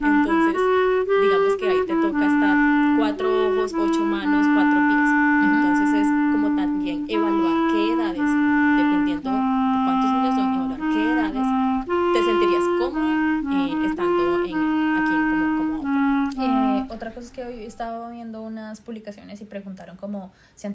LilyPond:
\new Staff \with { instrumentName = "clarinet" } { \time 4/4 \tempo 4 = 114 d'8 e'8 fis'4 g'4 fis'8 e'8 | d'2 fis'4 e'4 | d'1~ | d'4. e'2 d'8~ |
d'4. c'2~ c'8~ | c'8 dis'4 c'4 f'4.~ | f'8 dis'4 cis'8 dis'8 f'4 dis'8~ | dis'2 cis'4 c'4 | }